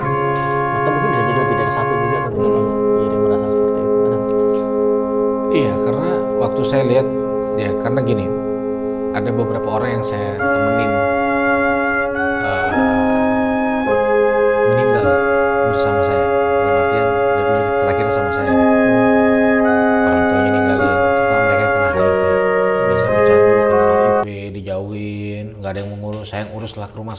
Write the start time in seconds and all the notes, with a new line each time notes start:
0.00 C#3 F4 G#4 C#5
2.30 G#3 C4 D#5
10.37 C#4 F5
12.13 F#5
12.69 C4 D#4 G#5
13.83 G#3 G#4 C5
15.02 C#4 C#5 F5
18.46 C4 D#5 G#5
19.63 F#5
20.76 C#4 C#5 F5
21.92 F#3 A#4 D#5
23.07 G#3 G#4 C5
23.69 F#4